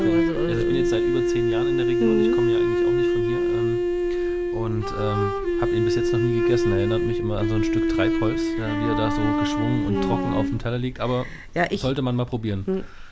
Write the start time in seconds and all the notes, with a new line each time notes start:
0.00 E4
0.35 F4
4.81 G4
5.43 F4
7.40 E4
8.65 D4
9.92 C#4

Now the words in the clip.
Okay. Also, also ich äh, bin jetzt seit über zehn Jahren in der Region. Mhm. Ich komme ja eigentlich auch nicht von hier. Ähm, und ähm, habe ihn bis jetzt noch nie gegessen. Erinnert mich immer an so ein Stück Treibholz, ja, wie er da so geschwungen und trocken auf dem Teller liegt. Aber Mhm. Ja, ich- sollte man mal probieren.